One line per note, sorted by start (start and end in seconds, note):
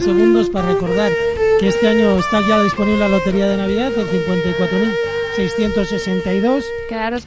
0.00 0.54 F4
0.56 0.84 G4
0.86 1.36 A#4
1.36 1.62 A4
1.62 2.17 A#4
2.18 2.73 D5
2.76 3.31 C5
3.31 7.16 A#4